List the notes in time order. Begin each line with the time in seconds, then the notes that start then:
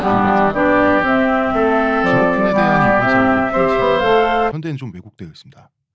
0.00 G3 B3 D4 G4
0.53 B3 D4 G4 D5
1.02 C4 E5
1.53 A3 A4
2.02 F3 D5
2.50 G3 B3 G4
3.00 C3 C4 E5
3.51 C4 G4 C5
3.79 B3
3.99 A3 A4 F5